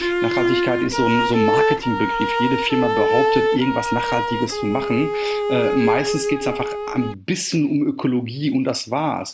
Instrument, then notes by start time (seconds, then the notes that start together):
violin
0.00 F4
0.91 A#4
1.33 A4
1.82 A#4
2.68 A4
3.59 A#4
4.49 G#4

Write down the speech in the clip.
Nachhaltigkeit ist so ein, so ein Marketingbegriff. Jede Firma behauptet, irgendwas Nachhaltiges zu machen. Äh, meistens geht es einfach ein bisschen um Ökologie und das war's.